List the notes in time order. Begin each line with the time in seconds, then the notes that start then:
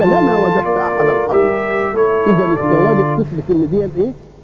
0.00 F3 F4 A4 A5
0.64 A#3 A#4 D5
0.96 A3
1.30 G3 G4 E5
1.92 A3 E4 A4 C#5
2.56 D3 F4 D5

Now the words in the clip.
لما وجدت أحدا حولك. إذا السوابق تثبت إن دي إيه؟